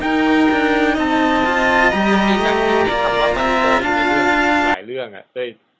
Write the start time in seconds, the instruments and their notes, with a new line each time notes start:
0.00 cello D#4, violin A#4, trumpet G5
0.51 cello D4
0.94 cello C4, violin D#5, trumpet A5
1.45 cello F4
1.90 cello G3 G4, trumpet A#5
2.37 cello A3
2.87 cello A#3 F4, violin D5
3.35 cello C4, violin E5
3.81 cello D4, violin F5, trumpet A5